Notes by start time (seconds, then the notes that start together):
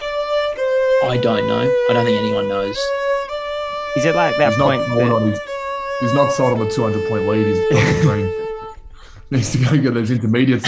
0.00 D5
0.57 C5
1.11 B4
2.74 C#5
3.28 D5
5.46 C#5
6.56 A4